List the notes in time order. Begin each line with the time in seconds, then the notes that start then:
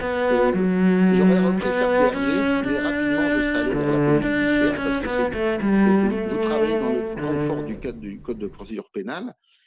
0.00 B3
0.53 F#3
1.61 B3
2.13 C#4
2.64 D4
3.73 D3
4.22 D4
4.76 C#4
5.05 B3
5.33 A3
5.61 G3
6.10 A3
7.16 D3